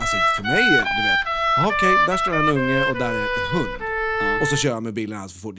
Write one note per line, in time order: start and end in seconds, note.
0.00 0.40 E5
0.44 0.84 F#5
0.84 1.25 G5
1.25 1.67 E5
1.68 2.09 D5
2.09 2.30 E5
2.31 2.52 D5
2.55 2.93 C5
2.93 3.78 B4
3.80 4.64 A4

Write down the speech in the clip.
Alltså för mig är du vet, ja, okej, där står en unge och där är en hund. Och så kör jag med bilen alldeles för fort.